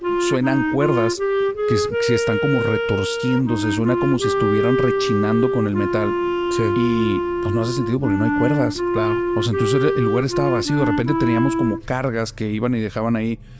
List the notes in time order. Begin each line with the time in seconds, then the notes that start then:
0.00 F4
0.40 D#4
0.77 F4
1.16 G4
1.54 G#4
1.90 A#4
3.43 D#4
3.81 F4
4.18 G4
5.72 F4
7.99 D4
8.74 F4
9.50 G4
10.28 F4
10.64 D4
11.03 E4